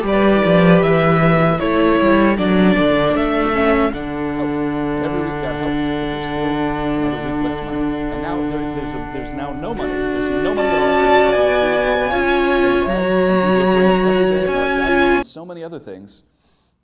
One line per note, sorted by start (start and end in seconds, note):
0.00 0.42 G3
0.00 1.56 G4
0.07 1.57 B4
0.07 0.82 D5
0.44 0.81 F3
0.81 1.59 E3
0.81 1.59 E5
1.57 2.00 A3
1.57 2.36 E4
1.57 10.53 A4
1.57 2.37 C#5
2.00 2.37 G3
2.36 2.76 F#3
2.36 3.53 D4
2.36 3.15 D5
2.78 3.14 D3
3.14 3.92 A3
3.14 3.93 E5
3.53 3.92 C#4
3.93 9.77 D3
3.93 9.76 D4
3.93 10.55 F#5
9.76 10.57 D4
9.76 12.10 F#4
10.56 11.35 C#4
10.56 12.10 D5
10.56 11.32 A5
11.32 12.11 B3
11.32 12.87 G#5
12.10 12.86 C#4
12.10 12.88 F4
12.10 15.22 C#5
12.86 14.42 F#3
12.86 14.44 A#5
12.92 14.86 F#4
14.46 15.23 C#4
14.46 15.23 G#5
14.86 15.23 F4